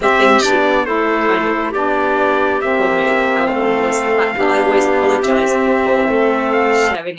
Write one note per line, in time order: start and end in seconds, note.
0.00 0.42 C4
0.00 0.85 G4
0.00 0.41 E5
0.41 0.87 B3
0.41 0.86 D4
0.41 0.85 D5
0.85 1.74 A3
0.85 1.72 E4
0.85 1.70 A4
0.85 1.72 C5
1.70 2.61 B3
1.70 2.60 D4
1.70 3.44 G4
1.70 2.61 D5
2.61 3.47 A#3
2.61 4.35 C4
2.61 3.47 E5
3.47 4.34 A3
3.47 4.36 A4
3.47 5.21 F5
4.35 5.22 B3
4.35 5.22 D4
4.35 6.09 G4
5.22 6.08 C4
5.22 6.95 C4
5.22 6.52 E5
6.08 6.95 A3
6.08 6.95 A4
6.52 6.95 F5